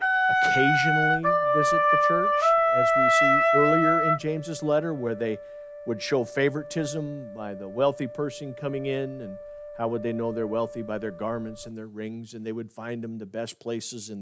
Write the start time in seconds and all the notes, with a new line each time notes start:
0.00 F#5
1.23 D5
2.41 E5
4.18 D5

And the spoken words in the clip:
occasionally visit the church, as we see earlier in James's letter, where they would show favoritism by the wealthy person coming in and how would they know they're wealthy? By their garments and their rings and they would find them the best places in